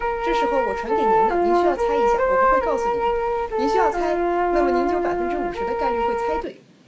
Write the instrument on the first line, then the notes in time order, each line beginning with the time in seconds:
flute
0.00 A#4
0.87 A4
1.30 F4
1.76 A#4
2.18 C5
2.60 A#4
3.50 A4
3.93 F4
5.55 A#4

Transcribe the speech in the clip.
这时候我传给您呢，您需要猜一下，我不会告诉您。您需要猜，那么您就有百分之五十的概率会猜对，